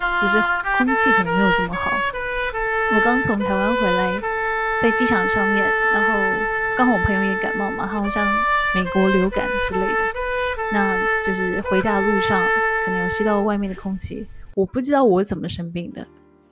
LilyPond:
\new Staff \with { instrumentName = "oboe" } { \time 4/4 \tempo 4 = 142 f'4. g'8 a'4 ais'4 | cis''4 b'4 a'2 | b'2 a'2~ | a'1~ |
a'2. d''4~ | d''4 c''4 b'4 a'4 | b'4 a'2~ a'8 b'8 | a'1 | }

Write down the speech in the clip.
就是空气可能没有这么好。我刚从台湾回来，在机场上面，然后刚好我朋友也感冒嘛，好像美国流感之类的。那就是回家的路上，可能有吸到外面的空气，我不知道我怎么生病的。